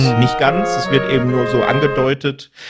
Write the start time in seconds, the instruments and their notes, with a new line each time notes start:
0.00 bassoon D#3, clarinet A#4, oboe D#5, flute F#5
0.41 bassoon F3, clarinet G#4, oboe C#5, flute F5
0.83 bassoon F#3, clarinet A#4, flute D#5
1.24 bassoon G#3, clarinet G#4, oboe C5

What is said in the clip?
Mhm. Nicht ganz, es wird eben nur so angedeutet,